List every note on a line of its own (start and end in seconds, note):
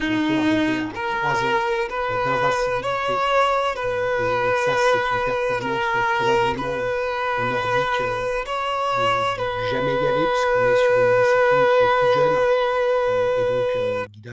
0.00 0.91 D#4
0.95 1.88 A#4
1.89 2.82 B4
2.82 3.75 C#5
3.75 5.60 B4
5.60 6.54 A#4
6.57 8.45 B4
8.45 9.37 C#5
9.37 14.06 B4